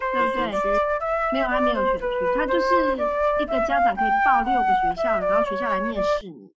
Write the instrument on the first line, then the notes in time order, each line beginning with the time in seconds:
flute
0.00 C5
0.51 D5
1.00 E5
1.50 D5
1.74 C5
2.00 B4
2.47 C5
2.97 D5
3.47 E5
3.69 F5
3.96 G5
4.44 F#5
4.96 E5
5.21 D5
5.45 C#5
5.94 D5